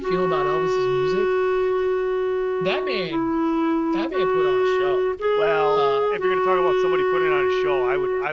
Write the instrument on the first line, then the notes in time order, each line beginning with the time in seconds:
clarinet
0.00 F#4
3.08 E4
4.11 F#4
5.19 G#4
6.18 F#4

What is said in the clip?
feel about Elvis's music, that man, that man put on a show. Well, uh, if you're going to talk about somebody putting on a show, I would I